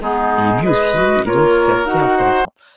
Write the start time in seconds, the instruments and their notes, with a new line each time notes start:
0.00 bassoon G#3, clarinet B3, oboe D#4, flute G#4
0.62 clarinet G#4, oboe B4, flute D#5
0.94 clarinet F#4
1.24 bassoon A#3, clarinet F4, oboe A#4, flute C#5
1.85 bassoon D#4, clarinet F#4, flute F#5
2.17 oboe C5